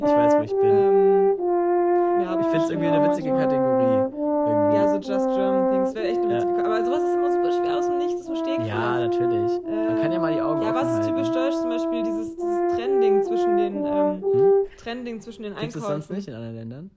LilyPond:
\new Staff \with { instrumentName = "horn" } { \time 4/4 \tempo 4 = 131 d'4 g'2 f'4~ | f'4 e'4 d'4 c'4~ | c'4 d'2 c'4~ | c'4 f'2.~ |
f'2 e'4 f'4~ | f'4 e'2.~ | e'2. f'4 | g'4 f'4 d'4 g'4 | }